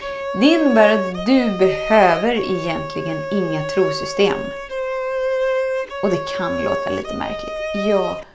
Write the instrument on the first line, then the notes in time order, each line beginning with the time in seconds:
violin
0.00 C#5
1.14 D#5
2.35 C#5
4.69 C5
5.89 C#5
7.04 D#5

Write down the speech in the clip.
Det innebär att du behöver egentligen inga trosystem. Och det kan låta lite märkligt. Jag